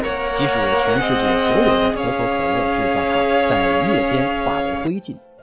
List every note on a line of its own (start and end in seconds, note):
0.00 1.00 A#3
0.00 0.97 A#4
0.00 1.00 C#5
0.00 1.98 F#5
0.97 1.94 C4
0.97 4.84 G#4
0.97 1.95 D#5
1.94 4.84 C#4
1.94 4.85 C#5
1.94 4.87 F5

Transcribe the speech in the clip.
：“即使全世界所有的可口可乐制造厂在一夜间化为灰烬，